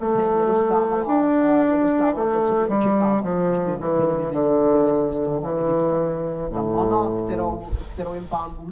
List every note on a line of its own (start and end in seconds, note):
0.00 1.06 A3
1.06 2.15 D4
2.15 2.68 A3
2.68 3.22 G3
3.23 3.77 F3
3.80 4.32 E3
4.32 5.41 D3
5.42 6.50 E3
6.50 7.59 A2